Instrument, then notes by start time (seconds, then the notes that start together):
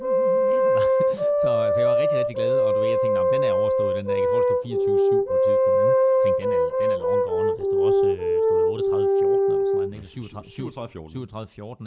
horn
0.00 C5
1.17 D5
2.34 C5
4.05 B4
4.69 G4
5.26 C5
6.41 B4
6.70 C5
7.00 B4
7.28 A4
7.59 G4
8.18 A4
8.75 G4